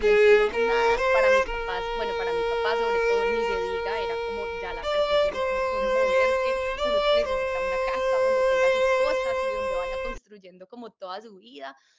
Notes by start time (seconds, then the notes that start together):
0.01 G#4
0.52 A#4
0.97 C5
1.45 A#4
4.82 D5
5.33 C5
6.77 D5
7.25 C5